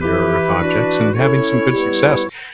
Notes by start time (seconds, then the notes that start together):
0.00 E3 E4 G4 B4
0.59 D4 F#4
1.13 A3 C#4 E4 C#5
1.71 G3 B3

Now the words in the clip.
near Earth objects and having some good success.